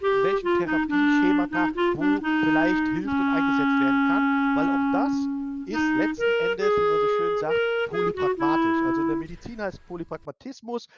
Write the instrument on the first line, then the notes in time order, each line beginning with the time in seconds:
clarinet
0.00 G4
0.42 F4
0.64 D#4
0.87 D4
1.49 D#4
1.74 F4
1.96 D4
2.21 D#4
3.03 C#4
5.70 D#4
6.17 A#4
6.57 G#4
7.45 A#4
7.90 G#4
8.13 F#4
8.36 E4